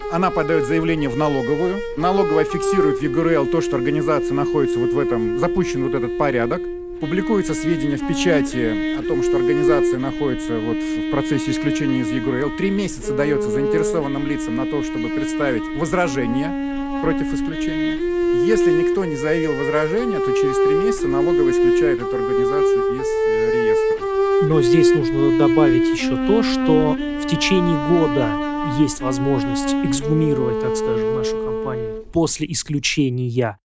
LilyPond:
\new Staff \with { instrumentName = "viola" } { \time 4/4 \tempo 4 = 60 gis'4 ais'4 gis'8 g'8 f'4~ | f'2. dis'4 | cis'8 dis'8 f'4 dis'2~ | dis'4 gis4 dis'2 |
cis'4. dis'8 f'4 ais'4 | g'4 f'4 g'4 a'4 | g'8 f'8 e'4 c'4 d'4~ | d'4 cis'4 a2 | }